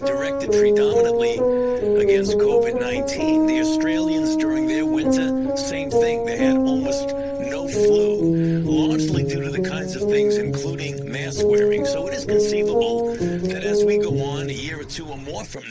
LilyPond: \new Staff \with { instrumentName = "tuba" } { \time 4/4 \tempo 4 = 132 cis'4 gis4 ais4 b4 | gis8 g8 gis8 ais8 b8 cis'8 dis'4~ | dis'2. c'4 | cis'4 ais4 c'4 cis'4~ |
cis'4 gis4 e4 dis4 | cis4 fis4 gis4 cis4~ | cis4 gis4 cis'4 gis4 | ais4 f8 fis8 gis4 cis4 | }